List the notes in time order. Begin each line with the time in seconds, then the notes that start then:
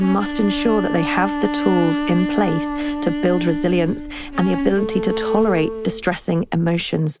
0.00 C#4
0.19 D4
4.32 C#4
4.76 A3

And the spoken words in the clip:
must ensure that they have the tools in place to build resilience and the ability to tolerate distressing emotions